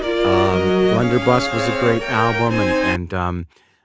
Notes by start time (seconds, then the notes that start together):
0.00 A#3 F4 A#4 D5
0.50 F#3 F#4 D#5
0.98 C#4 G#4 C#5 F5
1.50 C4
1.96 A#3 A#4 G5
2.49 C4 D#4 C5 G#5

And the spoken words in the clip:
Um, Blunderbuss was a great album, and and um,